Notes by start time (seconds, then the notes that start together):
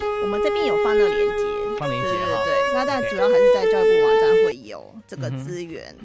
0.00 G#4
1.82 C#5
3.18 B4
3.61 A4